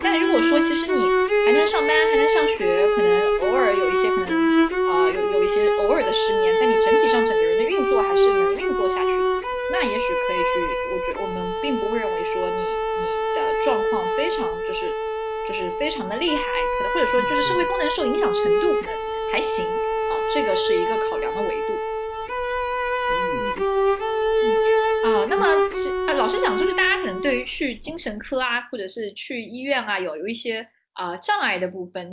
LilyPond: \new Staff \with { instrumentName = "violin" } { \time 4/4 \tempo 4 = 70 e'4 fis'8 gis'8 a'4 gis'4 | fis'4 e'8 fis'8 gis'4 a'4~ | a'4 g'4 fis'4 b'4~ | b'4 a'2.~ |
a'2. b'4~ | b'4 gis'4 a'2~ | a'2 b'4. g'8 | a'4. g'8 fis'2 | }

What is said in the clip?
但如果说其实你还能上班，还能上学，可能偶尔有一些可能呃有有一些偶尔的失眠，但你整体上整个人的运作还是能运作下去的，那也许可以去。我觉我们并不会认为说你你的状况非常就是就是非常的厉害，可能或者说就是社会功能受影响程度可能还行啊，这个是一个考量的维度。嗯嗯啊，那么其呃，老实讲，就是大家可能对于去精神科啊，或者是去医院啊，有有一些啊障碍的部分。